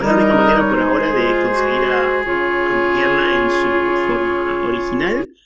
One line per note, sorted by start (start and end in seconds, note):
0.00 0.76 G3
0.00 1.12 D#4
0.00 0.75 A#4
0.00 0.59 D#5
0.59 0.74 C#5
0.74 2.26 G#3
0.74 5.25 G#4
0.74 2.24 C5
1.12 1.50 F4
1.52 2.24 F#4
2.24 5.25 C#3
2.24 5.24 F4
2.24 5.25 C#5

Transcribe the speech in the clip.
Es la única manera por ahora de conseguir a, a en su forma original.